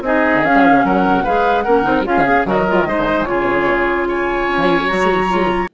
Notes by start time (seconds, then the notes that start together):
0.00 C4 D#4 G#4 D#5
0.44 C#4 F5
0.84 F#3 A#4 F#5
1.24 G#3 G#4 B4 F5
1.61 A#3 C#4 A#4 F#5
1.82 C4 D#4
2.04 C#4 F4 G#4 F5
2.24 G#4
2.46 F#3 F#4 A#4 D#5
2.68 F4
2.85 G#3 D#4 C5
3.24 C#3 F4 G#4 C#5
4.08 C#5 G#5
4.47 C#4
4.86 F#3 F#4 A#5
5.28 F4